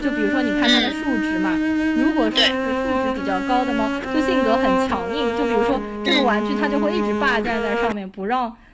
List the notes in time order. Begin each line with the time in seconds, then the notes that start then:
0.00 D4
0.82 D#4
2.31 C4
3.16 C#4
4.04 C4
4.90 A#3
5.73 G#3
7.48 A#3